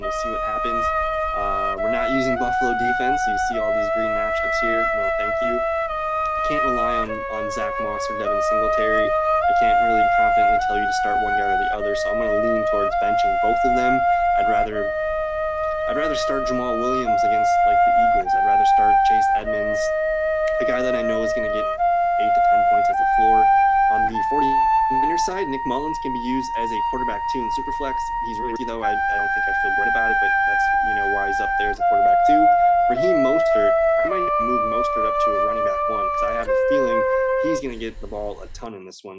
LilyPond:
\new Staff \with { instrumentName = "flute" } { \time 4/4 \tempo 4 = 51 dis''4. e''8 fis''4 e''4~ | e''4 dis''4 cis''4 dis''4 | f''4 fis''4 dis''4 f''4~ | f''8 dis''2 f''4 g''8~ |
g''8 dis''2 f''4 g''8~ | g''8 a''4 ais''2~ ais''8~ | ais''8 g''2~ g''8 f''4 | e''4 d''2 c''4 | }